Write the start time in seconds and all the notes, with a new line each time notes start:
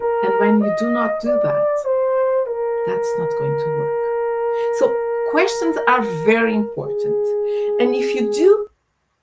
0.00 A#4
0.60 D#5
1.25 D5
1.84 C5
2.46 A#4
6.82 G#4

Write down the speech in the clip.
And when you do not do that, that's not going to work. So, questions are very important. And if you do